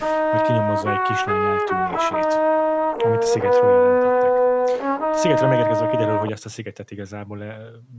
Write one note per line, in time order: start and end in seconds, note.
0.00 0.85 D#4
0.85 1.27 F#4
1.27 1.68 G#4
1.68 1.90 F#4
1.93 2.12 E4
2.12 2.97 D#4
2.97 3.39 A#3
3.40 4.79 B3
4.79 4.99 C#4
4.99 6.27 D#4